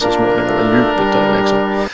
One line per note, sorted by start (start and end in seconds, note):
0.00 0.46 A#3
0.00 1.88 D4
0.00 0.96 F4
0.00 1.88 A#4
0.46 0.94 A3
0.95 1.88 G3
0.95 1.88 G4